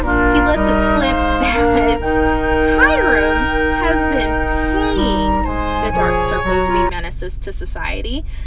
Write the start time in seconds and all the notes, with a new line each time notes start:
0.00 A#2 D4 F4 A#4
0.51 G3 D#4 A#4 D#5
0.99 G#3 C5 F5
1.52 A#3 D4 A#4
1.99 D#3 D#4 G5
3.97 D#4
4.95 G3 A#5
5.43 G#3 C5 G#5
5.92 F3 G#4 C#5
6.44 F#3 F#4 A#5
6.66 F4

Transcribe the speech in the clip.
He lets it slip that Hiram has been paying the Dark Circle to be menaces to society,